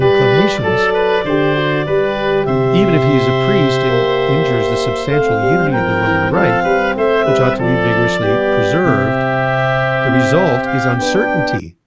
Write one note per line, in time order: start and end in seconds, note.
0.00 0.61 G3
0.00 0.61 G4
0.00 0.60 B4
0.00 2.45 D5
0.62 1.24 F#3
0.62 0.93 A4
0.62 1.26 A4
0.93 1.24 B4
1.24 1.86 D3
1.24 1.55 G4
1.24 1.85 C5
1.55 1.86 F#4
1.85 2.47 G3
1.85 5.11 G4
1.85 2.47 B4
2.45 3.86 C3
2.45 5.71 C5
2.45 5.08 E5
3.88 5.08 A#3
5.08 5.39 A3
5.08 8.19 C4
5.08 5.70 F5
5.41 5.72 G3
5.70 6.02 F3
5.70 6.32 A#4
5.70 6.32 G5
6.02 6.33 E3
6.32 6.64 F3
6.32 6.63 A4
6.32 6.96 F5
6.63 6.95 G3
6.63 6.94 B4
6.97 7.24 A3
6.97 7.25 C5
6.97 7.59 E5
7.24 7.55 G3
7.24 7.56 B4
7.58 8.22 F3
7.58 8.20 A4
7.58 8.83 D5
8.19 8.84 G3
8.19 8.80 B3
8.19 11.60 G4
8.80 10.05 C3
8.80 10.97 C4
8.80 10.65 E5
10.05 10.98 C4
10.65 10.95 F5
10.96 11.60 B3
10.96 11.60 D4
10.96 11.58 G5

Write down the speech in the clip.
inclinations, even if he is a priest and injures the substantial unity of the Roman rite, which ought to be vigorously preserved, the result is uncertainty